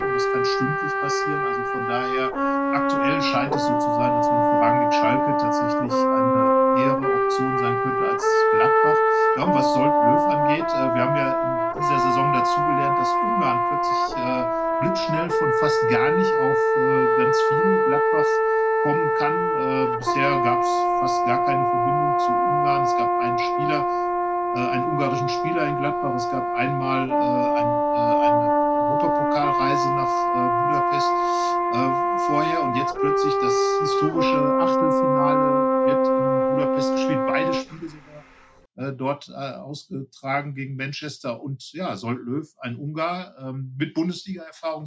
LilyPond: \new Staff \with { instrumentName = "trombone" } { \time 4/4 \tempo 4 = 51 g'2 cis'4 d'4~ | d'4 c'4 g'4 a'4 | d'4 e'4 f'2 | e'4 a'2.~ |
a'4 f'2.~ | f'2. d'4~ | d'4 f'2. | g'4 c'2. | }